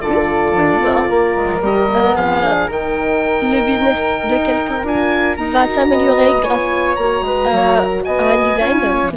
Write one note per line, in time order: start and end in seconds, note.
0.00 0.54 D3
0.00 1.62 F4
0.00 1.09 A4
0.00 1.61 D5
0.55 0.82 D4
0.82 1.09 C4
1.09 1.35 A#3
1.09 2.15 A#4
1.35 1.60 G#3
1.60 2.14 G3
1.60 1.88 G4
1.60 2.16 D#5
1.88 2.15 A#3
2.15 2.68 F3
2.15 2.42 C4
2.15 2.67 G#4
2.15 2.69 F5
2.42 2.68 D4
2.67 4.28 D#3
2.67 4.83 D#4
2.67 5.88 A#4
2.67 4.86 G5
4.28 4.82 D#4
4.83 5.36 D4
4.83 5.36 F4
4.83 5.36 G#5
5.36 5.63 D#4
5.36 5.89 D#4
5.36 6.42 A#5
5.63 6.44 F#4
5.89 6.97 B3
5.89 6.44 D#5
6.42 6.98 F4
6.42 7.24 C#5
6.42 6.95 G#5
6.95 7.20 A#3
6.95 8.58 F#4
6.95 8.02 A#5
7.20 7.47 G#3
7.20 7.52 B4
7.51 8.05 F#3
7.51 7.75 C#5
7.75 8.02 A#4
8.04 8.59 B3
8.04 8.58 D#5
8.04 9.10 G#5
8.58 9.10 C#4
8.58 9.10 F4
8.58 9.10 C#5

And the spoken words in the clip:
plus. De un. Euh, le business de quelqu'un va s'améliorer grâce à, un design, que